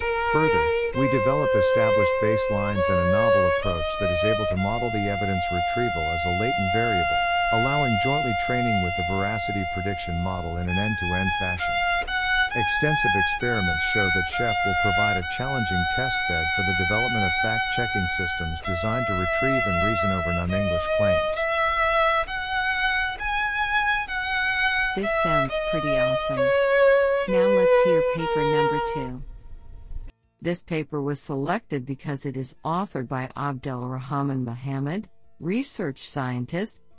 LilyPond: \new Staff \with { instrumentName = "violin" } { \time 4/4 \tempo 4 = 66 ais'4 c''2 cis''4 | dis''4 f''2.~ | f''2.~ f''8. gis''16~ | gis''8. f''8 fis''8 gis''4 fis''4 f''16~ |
f''8. fis''2.~ fis''16~ | fis''8 e''2 dis''4 e''8~ | e''8 fis''4 gis''4 fis''4 e''8 | dis''4 cis''4 b'4 ais'4 | }